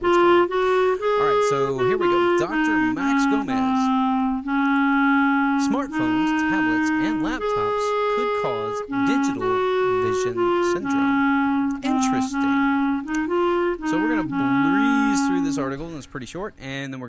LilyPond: \new Staff \with { instrumentName = "clarinet" } { \time 4/4 \tempo 4 = 122 f'4 fis'4 gis'4. fis'8 | f'4 dis'4 cis'4 c'4~ | c'4 cis'2. | dis'2. gis'4~ |
gis'2 cis'4 fis'4~ | fis'4 f'4 cis'2 | c'4 cis'4. dis'8 f'4 | dis'4 cis'2. | }